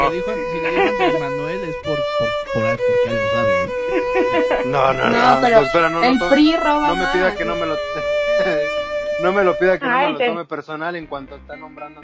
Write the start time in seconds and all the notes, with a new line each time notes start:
0.00 B4
1.83 D5
2.47 C#5
2.78 B4
3.08 C#5
3.67 B4
4.90 E5
6.12 F#5
6.45 E5
6.74 F#5
7.35 D5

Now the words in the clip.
lo dijo, si lo dijo Andrés Manuel es por, por, porque algo sabe, güey. No, no, No, no, pero no, el no, free roba no me pida más. que no me lo no me lo pida que no me lo tome personal en cuanto está nombrando a